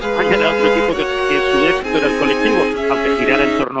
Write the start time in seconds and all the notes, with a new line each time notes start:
0.00 G#3 G#4 B4 F5
0.89 A#3 F#4 C#5 F#5
1.81 C4 D#4 G#4 G#5
2.72 C#4 E5
3.20 D#4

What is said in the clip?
España era otro equipo que, que, su éxito era el colectivo, aunque girara en torno